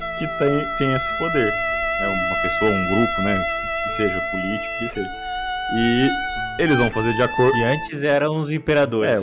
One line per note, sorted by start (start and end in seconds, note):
0.00 4.92 E5
4.94 6.65 F#5
6.65 6.89 G5
6.92 7.88 A5